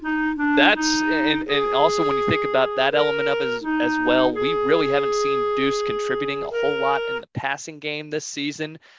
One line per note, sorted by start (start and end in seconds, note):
0.00 0.35 D#4
0.35 0.71 D4
0.73 1.45 D#4
1.46 2.90 G#4
2.91 3.61 A#4
3.61 4.32 D#4
4.32 6.49 G#4
6.50 7.22 A#4